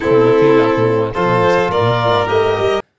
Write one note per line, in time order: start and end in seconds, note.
0.00 1.13 A3
0.00 1.14 C4
0.00 1.11 E4
0.00 1.12 A4
1.14 1.69 F3
1.14 2.26 F4
1.14 1.71 A4
1.14 1.71 C5
1.69 2.26 A#3
1.69 2.80 A#4
1.69 2.27 D5
2.26 2.56 A3
2.26 2.80 G4
2.26 2.80 D#5
2.58 2.80 G3